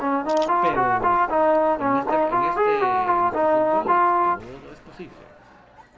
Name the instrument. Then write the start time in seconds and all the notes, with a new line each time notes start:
trombone
0.00 C#4
0.25 D#4
0.47 F4
0.75 F#4
1.03 F4
1.29 D#4
1.79 C#4
2.09 D#4
2.31 F4
2.56 G#4
2.80 F#4
3.07 F4
3.33 D#4
3.87 F4